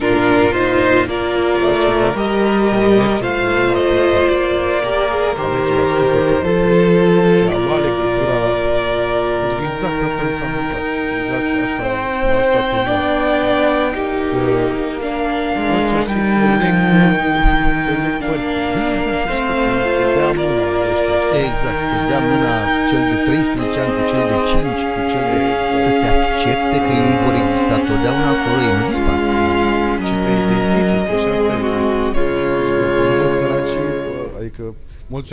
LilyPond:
<<
  \new Staff \with { instrumentName = "violin" } { \time 4/4 \tempo 4 = 56 ais'8 c''8 d''4 dis''4 f''8 dis''8 | d''4 c''2 d''4~ | d''4 g''2.~ | g''2 f''4 g''4~ |
g''4 f''2 d''4 | g''2 dis''4 f''4~ | f''2 fis''4 f''4 | dis''2 cis''2 | }
  \new Staff \with { instrumentName = "violin" } { \time 4/4 f'4 ais'2 c''4~ | c''8 ais'4. a'4 ais'4~ | ais'2. c''4 | d''4 g'4 ais'2~ |
ais'2 c''4 ais'4~ | ais'2 gis'2~ | gis'2 ais'4 f'4 | ais'4 gis'8 fis'8 f'2 | }
  \new Staff \with { instrumentName = "viola" } { \time 4/4 d'8 dis'8 f'4 g'4 f'4~ | f'8 g'16 gis'16 g'4 f'2~ | f'4 dis'2. | d'4 dis'4 d'4 dis'4~ |
dis'4 d'4 c'8 f'4. | dis'2. cis'4~ | cis'1~ | cis'4 c'4 gis2 | }
  \new Staff \with { instrumentName = "cello" } { \time 4/4 ais,4 ais8 a8 g4 a4 | ais4 dis4 f4 ais,4~ | ais,4 dis4 dis'4 c'4 | b4 ais4. gis8 g8 f8 |
dis4 ais4 a4 ais4 | dis4 dis'4 c'4 cis'4~ | cis'4 c'4 ais4 gis4 | fis4 gis4 cis2 | }
>>